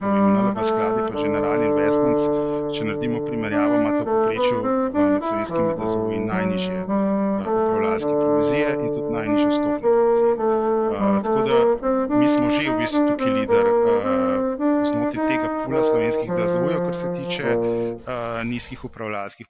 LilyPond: \new Staff \with { instrumentName = "bassoon" } { \time 4/4 \tempo 4 = 107 g4 a4 d2~ | d2~ d16 d'4 a8 b16~ | b16 c'8 d'8 e'8 e8 a,4 fis8.~ | fis16 g4 a4 d4.~ d16~ |
d8 d'4 ais4 a4 g8 | a8 ais8 c'8 d'4 dis'8 d'8 c'8 | ais4 c'4 d'4 dis'4 | dis4 f2 ais,4 | }